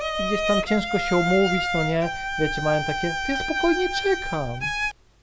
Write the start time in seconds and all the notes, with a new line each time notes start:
0.00 D#5
0.66 F5
2.00 G5
4.60 G#5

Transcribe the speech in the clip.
I gdzieś tam ciężko się umówić, no nie, wiecie, mają takie, to ja spokojnie czekam.